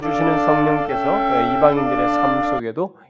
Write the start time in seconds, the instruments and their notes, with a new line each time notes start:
0.00 bassoon D4, clarinet A4, oboe D5, flute F5
0.87 bassoon C#4, oboe E5, flute G5
1.72 bassoon D4, oboe D5, flute F5